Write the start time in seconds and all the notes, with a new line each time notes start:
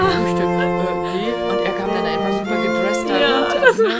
0.00 F3 F4 A4 C5
1.22 A#3 A#4 D5
1.83 A3 G4 D#5
2.16 G3
2.44 A3 F4 C5 F5
3.04 A#3 A#4 D5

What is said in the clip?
Beim Frühstück. Äh, nee. Und er kam dann einfach super gedresst da Ja, runter. das war ne?